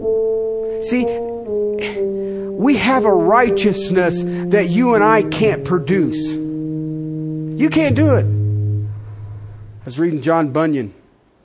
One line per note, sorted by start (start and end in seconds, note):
0.00 0.98 A3
0.99 1.44 A#3
1.44 1.94 G#3
1.94 2.92 G3
2.93 3.42 G#3
3.45 3.94 G3
3.94 4.90 F3
4.90 5.39 D#3
5.41 5.88 C#3
5.88 7.85 D#3
7.87 8.86 G#2